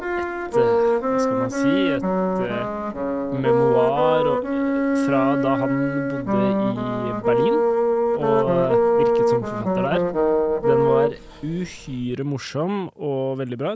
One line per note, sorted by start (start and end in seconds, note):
0.00 0.49 F4
0.51 1.00 A#3
1.00 1.49 C4
1.50 1.98 C#4
2.01 2.48 F#3
2.48 2.93 G#3
2.93 3.42 C#3
3.43 3.91 A#3
3.94 4.41 B3
4.41 6.24 C#4
6.25 6.74 G3
6.74 7.22 G#3
7.22 8.19 A#3
8.20 8.44 A3
8.45 8.67 F3
8.67 9.40 A#3
9.41 9.64 G#3
9.64 9.88 F#3
9.90 10.12 F3
10.12 10.61 D#3
10.61 11.10 A#3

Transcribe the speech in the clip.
et øh, Hva skal man si? Et øh, memoar øh, fra da han bodde i Berlin og virket som forfatter der. Den var uhyre morsom og veldig bra.